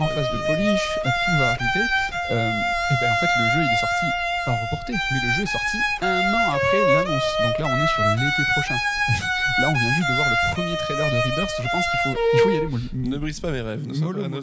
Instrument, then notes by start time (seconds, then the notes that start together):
violin
0.00 D#5
1.03 F5
1.59 G5
2.11 F5
4.91 G5
5.45 G#5
6.01 F5
6.52 C#5
7.05 D#5
7.64 E5
8.16 F#5
8.66 G#5
9.20 F#5
9.74 G#5
10.00 F5
10.55 D#5
11.63 F5
12.14 A#4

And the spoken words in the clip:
en phase puis, de polish, euh, tout va arriver. Euh, et ben en fait, le jeu il est sorti pas reporté, mais le jeu est sorti un an après l'annonce. Donc là, on est sur l'été prochain. là, on vient juste de voir le premier trailer de Rebirth. Je pense qu'il faut, il faut y aller. Ne brise pas mes rêves, ne sois, pas, ne mollo.